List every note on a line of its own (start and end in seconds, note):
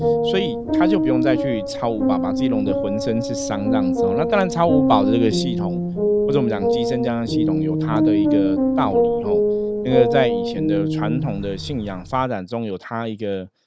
0.00 0.66 A#3
0.68 1.33 D#4
1.33 1.99 C#4
1.99 2.65 C4
2.66 3.64 C#4
3.65 3.95 C4
3.95 4.61 A#3
4.67 5.30 C4
5.30 5.96 F3
5.96 6.61 G#3
6.61 7.26 A#3
7.27 7.91 D#3
7.91 8.24 D#4
8.24 8.56 D4
8.56 8.89 C4
8.92 9.23 A#3
9.23 9.89 G#3
9.90 10.54 A#3
10.54 11.20 D#3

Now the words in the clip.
所以他就不用再去超五宝，把自己弄得浑身是伤这样子哦。那当然超五宝的这个系统，或者我们讲寄生这样的系统，有它的一个道理哈。那个在以前的传统的信仰发展中，有它一个